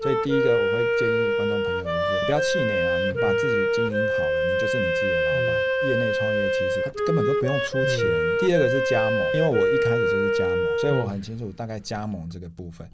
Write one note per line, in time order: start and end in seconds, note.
0.00 0.26 A4
0.28 1.84 A#4
1.84 2.34 D5
2.34 3.12 C5
3.14 3.91 A#4
3.91 6.91 C5
6.94 7.43 G#4
7.43 7.69 C#5
7.72 7.97 C5
7.97 8.49 A#4
8.50 9.51 C5
9.51 11.08 A#4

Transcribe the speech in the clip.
所以第一个我会建议观众朋友就是不要气馁啊，你把自己经营好了，你就是你自己的老板。业内创业其实他根本都不用出钱。第二个是加盟，因为我一开始就是加盟，所以我很清楚大概加盟这个部分。